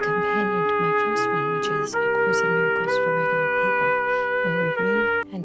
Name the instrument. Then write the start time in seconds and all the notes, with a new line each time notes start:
trumpet
0.00 G#4
1.93 A#4
2.86 B4
4.76 A#4